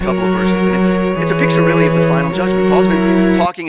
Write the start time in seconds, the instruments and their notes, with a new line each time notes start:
0.00 cello F#3, viola F#4, violin A#4 C#5
1.14 cello E3, viola G#4, violin B4
2.30 cello F#3, viola F#4, violin A#4
2.88 viola E4